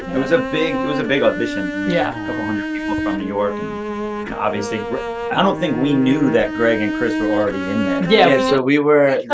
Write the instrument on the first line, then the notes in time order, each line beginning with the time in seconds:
cello
0.00 C4
1.04 D4
2.12 D#4
3.19 G#3
4.28 A#3
5.33 D#3
6.41 D#4
7.50 C#4
8.06 C4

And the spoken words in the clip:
It was a big it was a big audition. Yeah. a couple hundred people from New York and you know, obviously mm-hmm. Gre- I don't think we knew that Greg and Chris were already in there. Yeah, so we were, I we were knew.